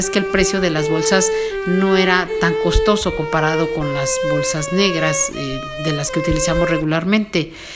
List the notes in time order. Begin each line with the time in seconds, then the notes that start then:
0.01 G4
0.76 A4
1.50 G4
2.28 A4
3.04 A#4
3.80 C5
4.55 C#5
5.32 D#5
6.07 C5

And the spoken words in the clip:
es que el precio de las bolsas no era tan costoso comparado con las bolsas negras eh, de las que utilizamos regularmente